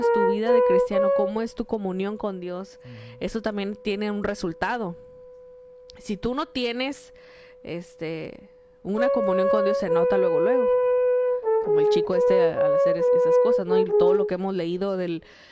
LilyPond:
\new Staff \with { instrumentName = "horn" } { \time 4/4 \tempo 4 = 134 ais'4 b'4 cis''4 b'4~ | b'1~ | b'1~ | b'1~ |
b'1 | cis''2 b'2~ | b'4. a'8 gis'4 b'4 | cis''4 b'4. a'8 gis'4 | }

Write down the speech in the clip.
es tu vida de cristiano, cómo es tu comunión con Dios. Eso también tiene un resultado. Si tú no tienes, este, una comunión con Dios se nota luego, luego. Como el chico este al hacer es- esas cosas, ¿no? Y todo lo que hemos leído del...